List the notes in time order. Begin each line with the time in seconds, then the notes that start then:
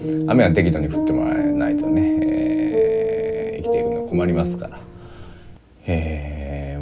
0.00 D#3
0.93 D#4
1.36 D4
1.80 D#4
2.70 A3
3.63 A#3
4.11 F3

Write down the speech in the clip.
雨は適度に降ってもらえないとね、えー生きていくの困りますから。えー。